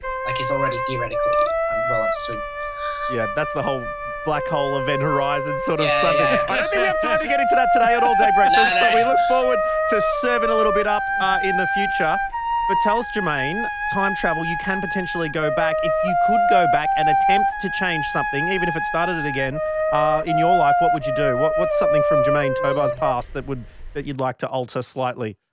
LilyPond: \new Staff \with { instrumentName = "flute" } { \time 4/4 \tempo 4 = 83 c''4. d''8 e''4 d''4~ | d''2 c''2 | d''4 dis''4 f''4 g''4 | f''4 dis''4 d''4 g''4~ |
g''4 ais''4 gis''2~ | gis''4~ gis''16 dis''4 f''4 g''8.~ | g''16 gis''2~ gis''8. dis''4 | f''4 dis''4 d''4 c''8 d''16 dis''16 | }